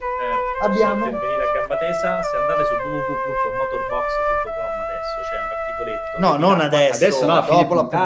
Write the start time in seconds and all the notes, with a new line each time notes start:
0.01 B4
0.54 C5
1.12 D5
1.69 E5
2.23 D5
2.78 C5
3.89 D5
4.45 E5